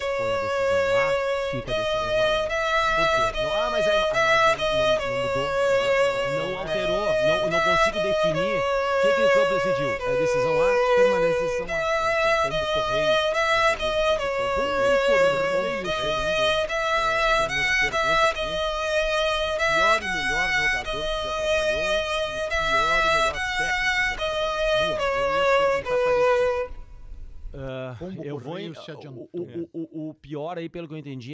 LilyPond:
\new Staff \with { instrumentName = "violin" } { \time 4/4 \tempo 4 = 72 cis''2 dis''4 e''4 | dis''4 e''8 dis''8 cis''2 | dis''4 e''8 dis''8 cis''2 | b'2 e''4 dis''4 |
e''8 dis''8 cis''2 dis''4 | e''4 fis''8 e''8 dis''4. e''8 | fis''4 dis''2 e''4 | fis''4 dis''4 cis''4 b'4 | }